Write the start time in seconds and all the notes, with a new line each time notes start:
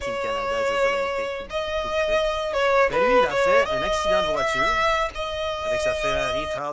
0.00 C#5
1.50 D#5
2.53 C#5
2.92 B4
3.30 C#5
3.65 D#5
4.36 E5
5.14 D#5